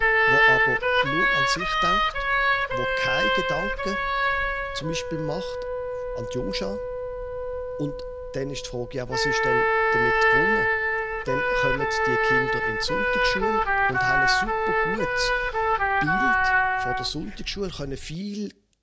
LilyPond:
\new Staff \with { instrumentName = "oboe" } { \time 4/4 \tempo 4 = 112 a'4. b'8 cis''4 dis''4 | cis''4 c''2 cis''4~ | cis''4 b'2.~ | b'1~ |
b'4 a'2.~ | a'4 b'4 a'2 | b'4 a'8 g'8 fis'4 a'4 | b'4 a'8 g'8 fis'2 | }